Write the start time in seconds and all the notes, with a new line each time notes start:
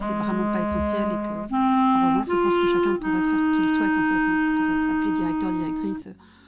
0.00 G#3
1.49 C4
2.26 F4
2.99 D#4